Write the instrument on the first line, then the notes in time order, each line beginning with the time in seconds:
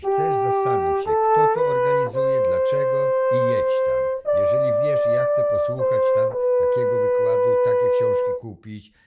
horn
0.02 G4
1.05 A4
1.55 B4
2.13 C5
4.25 D5
5.78 C5
6.31 B4